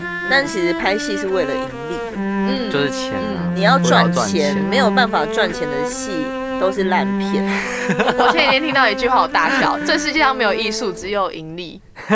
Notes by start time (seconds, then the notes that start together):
0.00 F4
0.41 E4
0.86 D4
1.29 C4
1.70 A#3
2.15 G3
2.57 C4
3.36 F3
4.24 G3
5.08 A3
5.52 B3
5.92 C4
6.77 G3
7.62 B3
8.46 C4
9.29 D4
10.16 A3